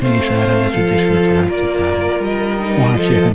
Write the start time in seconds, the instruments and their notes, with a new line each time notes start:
0.00 cello A3, viola C4, violin C5 F5
0.70 cello F3, viola F4, violin A4
1.48 cello A#3, violin A#4 D5
2.19 cello G3, violin D#5
2.59 viola D#4
2.92 cello F3, viola F4, violin A4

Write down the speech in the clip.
mégis elrendeződésének a látszatáról. Mohácsiek nem